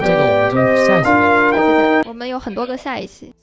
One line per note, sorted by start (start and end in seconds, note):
0.00 0.51 B3
0.00 1.03 G4
0.00 0.53 D5
0.00 0.51 G5
0.51 1.02 C4
0.51 1.04 C5
0.51 1.04 D#5
1.04 1.54 D4
1.04 1.55 F4
1.04 2.03 A#4
1.04 1.51 F5
1.51 2.03 D#4
1.51 2.02 G5